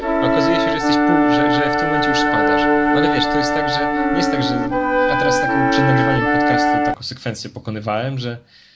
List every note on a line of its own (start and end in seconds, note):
0.00 0.75 C#4
0.00 0.78 E4
0.00 4.69 A4
0.00 0.77 E5
0.77 5.45 D4
0.77 2.24 D4
0.77 4.68 F#5
2.24 3.17 D3
3.21 3.94 D4
3.94 4.69 C#4
4.68 5.45 B3
4.68 5.46 B4
4.68 6.18 G5
5.45 6.19 C#4
5.45 6.20 E4
5.45 6.94 A4
6.19 6.94 D4
6.19 6.94 F#5